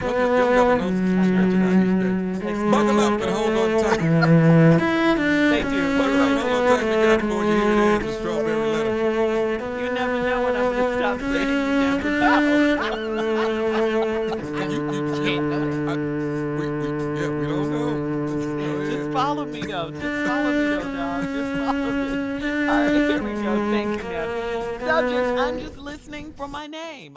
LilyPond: \new Staff \with { instrumentName = "cello" } { \time 4/4 \tempo 4 = 75 b4 fis2 gis4 | a4 e4 e'8 d'8 cis'4 | b8 a8 gis4 a2 | b2 cis'4 d'4 |
a2 d2~ | d1~ | d4 d'4 cis'2 | d'4 gis4 ais4 b4 | }